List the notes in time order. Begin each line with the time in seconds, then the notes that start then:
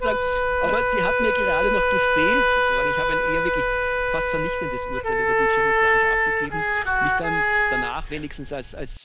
0.00 B4
5.03 A4
6.50 G#4
6.85 F#4
7.23 G#4